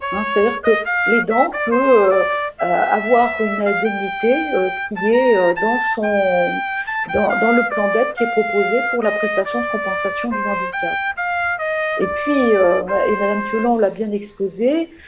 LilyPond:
\new Staff \with { instrumentName = "trumpet" } { \time 4/4 \tempo 4 = 140 cis''4. dis''8 f''4 e''8 d''8 | c''4 d''4 e''2~ | e''8 f''8 g''2~ g''8 a''8 | ais''4 a''4 g''2 |
a''8 g''8 f''4 d''4 f''4~ | f''4 dis''4 d''2 | c''4 g''4 f''4 dis''4 | d''2 c''2 | }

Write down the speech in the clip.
Hein, C'est-à-dire que l'aidant peut avoir une indemnité qui est dans, le plan d'aide qui est proposé pour la prestation de compensation du handicap. Et puis, euh, et Madame Thiolan l'a bien exposé,